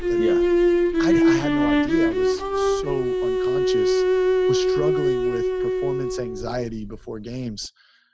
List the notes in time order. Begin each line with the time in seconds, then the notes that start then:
0.00 F4
0.93 E4
1.41 D4
1.88 E4
2.12 F#4
2.39 G4
2.84 F#4